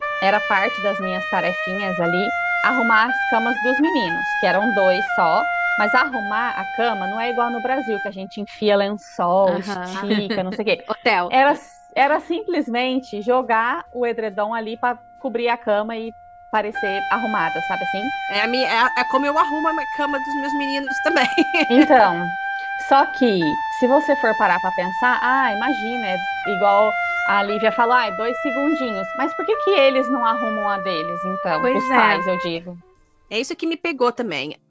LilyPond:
\new Staff \with { instrumentName = "trumpet" } { \time 4/4 \tempo 4 = 59 d''4 dis''4 f''4 g''8 gis''16 ais''16 | gis''8 g''8 f''4 g''2 | f''1~ | f''1~ |
f''8 g''2 a''4.~ | a''8 g''2~ g''8 a''4~ | a''4 g''4 f''4 e''4~ | e''4 d''2 c''4 | }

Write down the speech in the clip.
era parte das minhas tarefinhas ali arrumar as camas dos meninos, que eram dois só. Mas arrumar a cama não é igual no Brasil, que a gente enfia lençol, Aham. estica, não sei o quê. Hotel. Era, era simplesmente jogar o edredom ali para cobrir a cama e parecer arrumada, sabe assim? É, a minha, é, é como eu arrumo a cama dos meus meninos também. Então, só que se você for parar para pensar, ah, imagina, é igual a Lívia falou, ah, dois segundinhos. Mas por que que eles não arrumam a deles, então? Pois Os é. pais, eu digo. É isso que me pegou também.